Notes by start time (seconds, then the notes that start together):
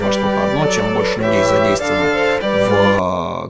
0.00 G3 G4 B4 D5
0.58 F#3 A4
0.93 B4
1.17 E3 G4 C#5 E5
1.77 D3 A4 D5 F5
2.12 C5
2.40 G3 G4 B4 D5
2.69 F4